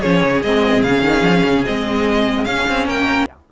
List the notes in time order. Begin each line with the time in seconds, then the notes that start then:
0.00 F3 C#4 G#4 C#5
0.23 C#3
0.42 G#3 C4 D#5
0.82 C#3 C#4 F5
1.02 D#3
1.21 F3
1.43 C#3
1.65 G#3 C4 D#5
2.44 C#4 F5
2.68 C4
2.85 A#3 A#4 G5